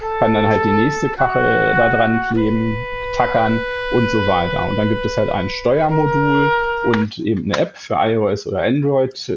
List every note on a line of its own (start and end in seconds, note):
0.00 1.17 A4
1.17 2.34 F#4
2.36 5.89 B4
5.89 7.05 A#4